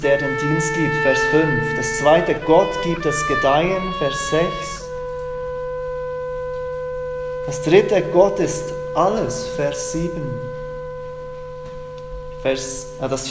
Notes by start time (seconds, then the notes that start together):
0.02 A4
2.40 B4
2.99 D5
3.60 C#5
4.79 B4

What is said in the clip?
der den Dienst gibt, Vers 5. Das zweite, Gott gibt das Gedeihen, Vers 6. Das dritte, Gott ist alles, Vers 7. Vers, äh, das